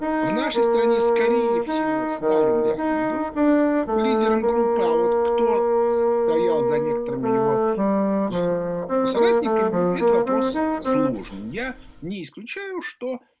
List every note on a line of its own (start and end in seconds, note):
0.00 0.53 D#4
0.53 1.64 A#3
1.66 2.20 D#4
2.20 2.76 D#3
2.76 3.32 D#4
3.35 3.86 D4
3.86 4.41 A3
4.41 7.18 A#3
7.21 7.76 A3
7.76 8.30 G3
8.30 8.86 F3
8.88 9.14 C4
9.14 9.42 A#3
9.43 9.71 A3
9.71 9.98 F3
9.98 10.24 A#3
10.24 10.52 C4
10.53 10.81 D#4
10.84 11.11 C4